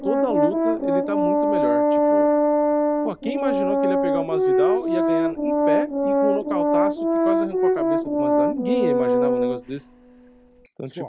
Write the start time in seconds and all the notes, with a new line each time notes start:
0.00 C#4
0.28 D4
0.50 E4
0.79 C#4
1.02 D4
3.22 C#4
4.27 F#4
4.80 E4
5.36 D4
5.88 C#4
6.44 D4
6.95 E4
7.50 F#4
7.76 E4
8.05 D4
8.56 B3